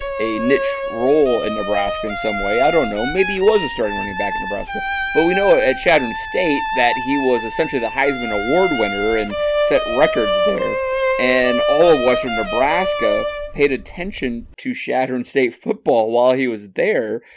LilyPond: \new Staff \with { instrumentName = "violin" } { \time 4/4 \tempo 4 = 142 cis''2. dis''4~ | dis''4 f''2 fis''8 gis''8 | ais''4 a''2 g''4~ | g''2 a''2~ |
a''2. f''4~ | f''2 d''4 dis''4 | d''4 c''2 d''4 | dis''4 f''8 dis''8 d''2 | }